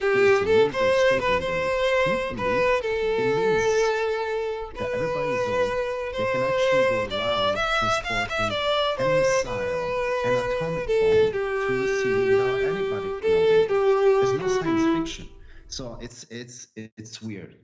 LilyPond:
\new Staff \with { instrumentName = "violin" } { \time 4/4 \tempo 4 = 127 g'4 a'8 c''4 b'8 c''4~ | c''4 b'4 a'2~ | a'2 b'2~ | b'4 c''2 d''4 |
e''4 f''8 e''8 d''4 c''4 | b'2. a'4 | g'1 | a'4 g'4. fis'8 e'4 | }